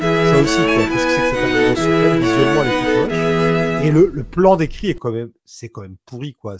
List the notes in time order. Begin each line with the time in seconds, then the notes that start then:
0.00 E3 E4 G#4 E5
0.44 A3 C#5 F#5
0.67 G#5
0.78 A5
0.88 B3 B4 G#5
1.33 B2 D#4 F#5
1.52 A4
1.74 E3 E4 G#4 E5
2.21 A3 C#5 F#5
2.63 B3 D#4 B4
2.85 A4
3.08 E3 B3 G#4 E5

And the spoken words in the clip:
Ça aussi, quoi. Qu'est-ce que c'est que cette intelligence suprême? Visuellement, elle est toute moche. Et le, plan décrit est quand même, c'est quand pourri, quoi.